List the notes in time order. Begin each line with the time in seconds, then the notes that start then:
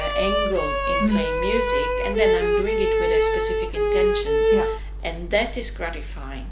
0.00 D5
0.56 C#5
1.10 B4
2.14 A4
2.39 G#4
2.64 A4
3.73 G#4
4.25 A4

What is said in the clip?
angle in Mm. playing music, and then I'm doing it with a specific intention, Yeah. and that is gratifying.